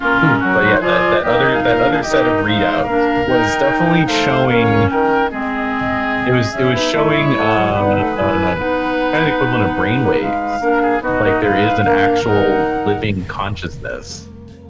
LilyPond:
<<
  \new Staff \with { instrumentName = "flute" } { \time 4/4 \tempo 4 = 147 ais'4. c''8 d''4 dis''8. f''16~ | f''4 dis''4 f''2 | g''2 f''2 | g''4 dis''2. |
e''2 fis''2 | gis''4 fis''2.~ | fis''4 f''2 dis''4 | f''2 fis''2 | }
  \new Staff \with { instrumentName = "oboe" } { \time 4/4 f'4 fis'4 gis'4 g'8. gis'16 | ais'8. gis'16 g'4 c''4 ais'4~ | ais'2 c''4 cis''4 | ais'4 gis'2.~ |
gis'4 cis''2 b'4~ | b'1~ | b'2 ais'8 gis'8 fis'4 | b'4 ais'2. | }
  \new Staff \with { instrumentName = "clarinet" } { \time 4/4 cis'4. dis'8 f'4 ais8 dis'8~ | dis'8 d'8 dis'2 d'4 | dis'2. cis'4~ | cis'4 c'2. |
cis'8 dis'8 e'2 dis'4 | e'4 dis'2.~ | dis'2 d'4 dis'4~ | dis'4 d'4 dis'2 | }
  \new Staff \with { instrumentName = "bassoon" } { \time 4/4 ais8 gis8 fis4 f4 dis4 | ais,4 dis4 gis4 ais4 | dis'2 a4 ais4 | dis4 gis2. |
cis'8 b8 a8 gis8 a8 fis8 b8 a8 | gis8 e8 b2.~ | b8 ais8 gis4 ais4 b8 ais8 | gis4 ais4 dis2 | }
>>